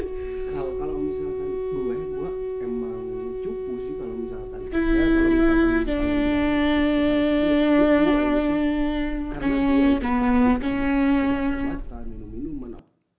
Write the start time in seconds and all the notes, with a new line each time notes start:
0.00 F#4
4.72 E4
5.86 D4
9.41 C#4
10.02 B3
10.61 C#4